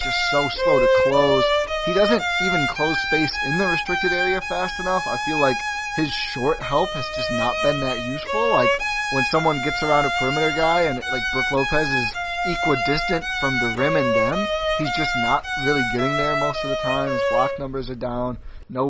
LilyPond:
\new Staff \with { instrumentName = "violin" } { \time 4/4 \tempo 4 = 109 f''4 c''4 d''4 dis''4 | f''4 g''4 gis''4 g''4 | gis''1 | dis''2. cis''4 |
gis''4 f''2. | fis''4 gis''4 f''2 | fis''4 cis''4 dis''4 f''4 | fis''4 e''4 dis''4 cis''4 | }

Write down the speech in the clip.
just so slow to close. He doesn't even close space in the restricted area fast enough. I feel like his short help has just not been that useful. Like when someone gets around a perimeter guy and like Brook Lopez is equidistant from the rim and them, he's just not really getting there most of the time. His block numbers are down. No